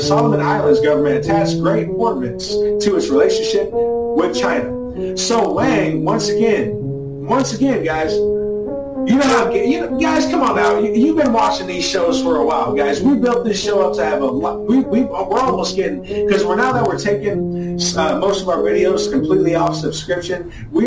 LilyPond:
\new Staff \with { instrumentName = "tuba" } { \time 4/4 \tempo 4 = 97 d4 a4 e4 fis4 | gis4 a4 ais4 b4 | fis4 dis4 gis4 cis4~ | cis4 gis4 cis'8 c'8 ais4 |
c'4 gis4 cis'4. c'8 | ais8 gis8 fis4 gis2 | cis'4 fis4 gis4 cis4 | f4 fis4 gis4 dis4 | }